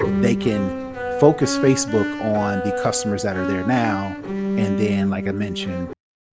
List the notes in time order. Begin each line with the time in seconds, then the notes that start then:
0.02 G3
0.47 C4
0.94 B3
1.40 C#4
1.87 D4
2.36 B3
3.31 C#4
3.75 D4
4.25 G3
5.66 C4